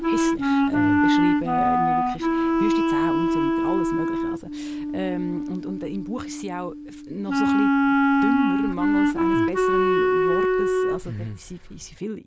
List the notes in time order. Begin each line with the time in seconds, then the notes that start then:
0.00 E4
0.37 C#4
0.70 D4
1.42 B3
2.19 E4
4.38 D4
7.28 C#4
8.76 D4
9.13 E4
9.52 F#4